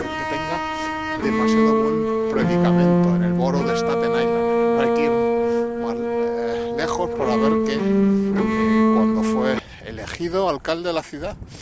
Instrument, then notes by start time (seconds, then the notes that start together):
double bass
0.00 D#4
1.21 A3
2.42 F3
3.59 A#3
7.24 A3
7.77 G3
8.38 A3